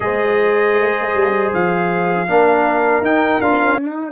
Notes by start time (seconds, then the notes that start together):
0.00 G#3 G#4 C5 D#5
1.13 G3
1.53 F3 F5
2.27 A#3 D4 A#4
3.01 D#4 G5
3.41 D4 F4 F5